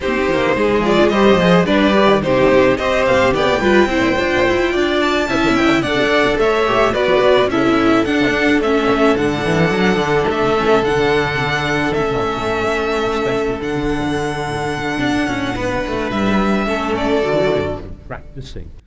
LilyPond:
<<
  \new Staff \with { instrumentName = "violin" } { \time 4/4 \tempo 4 = 108 c''4. d''8 dis''4 d''4 | c''4 dis''8 f''8 g''2~ | g''4 a''4 g''8 fis''4 e''8~ | e''8 d''4 e''4 fis''4 e''8~ |
e''8 fis''2 e''4 fis''8~ | fis''4. e''2~ e''8~ | e''8 fis''2.~ fis''8~ | fis''4 e''4. d''4. | }
  \new Staff \with { instrumentName = "violin" } { \time 4/4 g'4 gis'4 c''4 b'4 | g'4 c''4 d''8 b'8 c''4~ | c''8 d''4 e''4 d''4 cis''8~ | cis''8 b'4 a'2~ a'8~ |
a'1~ | a'1~ | a'1 | b'2 a'2 | }
  \new Staff \with { instrumentName = "viola" } { \time 4/4 dis'4. f'8 g'8 gis'8 d'8 g'8 | dis'4 g'4. f'8 e'8 f'8~ | f'4. e'4 a'4. | g'8 fis'4 e'4 d'4 cis'8~ |
cis'8 d'2~ d'8 cis'8 d'8~ | d'4. cis'2~ cis'8~ | cis'8 d'2.~ d'8~ | d'2 cis'4 fis'4 | }
  \new Staff \with { instrumentName = "cello" } { \time 4/4 c'8 ais8 gis4 g8 f8 g4 | c4 c'4 b8 g8 c'8 d'8 | e'8 d'4 cis'4 d'4 a8~ | a8 b4 cis'4 d'4 a8~ |
a8 d8 e8 fis8 d8 a4 d8~ | d4. a2~ a8~ | a8 d2~ d8 d'8 cis'8 | b8 a8 g4 a4 d4 | }
>>